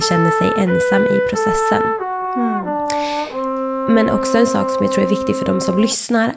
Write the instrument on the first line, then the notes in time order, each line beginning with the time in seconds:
trombone
0.00 A4
0.67 B4
1.33 A4
1.99 F#4
2.63 D4
3.31 C4